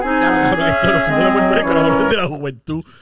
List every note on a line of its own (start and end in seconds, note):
0.00 0.56 C4
0.00 0.55 D#4
0.00 1.84 G#4
0.00 0.27 G#5
0.27 0.54 F#5
0.56 1.07 C#4
0.56 1.08 C#4
0.56 1.10 E5
1.07 1.34 G#3
1.07 1.60 C4
1.07 1.62 D#5
1.36 1.62 F#3
1.62 2.12 E3
1.62 2.12 C#4
1.62 2.12 C#5
1.86 2.12 A#4